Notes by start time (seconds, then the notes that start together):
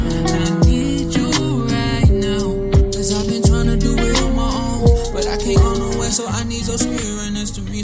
0.01 E3
1.34 C3
2.07 G3
4.09 C4
4.79 A#3
5.12 G#3
5.44 G3